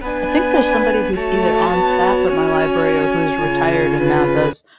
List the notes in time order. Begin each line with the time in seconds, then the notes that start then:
0.00 B3 D4 B4 G#5
1.13 A3 F#4 C#5 A5
1.71 B3
2.29 C#4 G#5
3.37 C#3 F4
3.98 B4